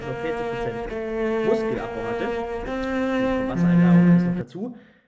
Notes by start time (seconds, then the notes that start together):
0.00 A#3
0.89 A3
1.78 A#3
2.66 C4
3.54 F3